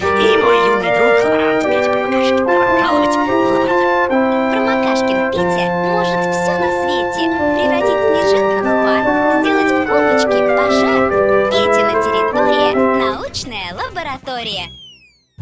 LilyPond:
<<
  \new Staff \with { instrumentName = "trumpet" } { \time 4/4 \tempo 4 = 146 d''2 f''4 g''4~ | g''2 a''4 ais''4~ | ais''4 a''4 g''2~ | g''4 a''2.~ |
a''2. ais''4~ | ais''4 a''2 g''4 | fis''4 g''8 f''8 e''4 d''4 | e''4 c''4 d''4 e''4 | }
  \new Staff \with { instrumentName = "horn" } { \time 4/4 ais'2 d''4 dis''4 | d''4 c''2 d''4 | c''1~ | c''1~ |
c''2 d''2~ | d''4 dis''4 d''4 ais'8 c''8 | d''2~ d''8 c''8 b'4~ | b'4 a'4 g'2 | }
  \new Staff \with { instrumentName = "trombone" } { \time 4/4 g'4 f'4 ais'2 | g'2 f'2 | g'4 f'4 e'2~ | e'4 f'2.~ |
f'2. g'4~ | g'2 fis'4 g'4 | a'4 g'2. | e'2 d'4 c'4 | }
  \new Staff \with { instrumentName = "tuba" } { \time 4/4 g8 a8 ais2 dis'4 | b4 c'4 f'8 e'8 d'4 | e'4 f'4 c'2~ | c'4 f2. |
f'4. e'8 d'8 c'8 ais8 a8 | g4 c'4 d'8 dis'4. | d'8 c'8 b4 c'4 g4 | gis4 a4 b4 c'4 | }
>>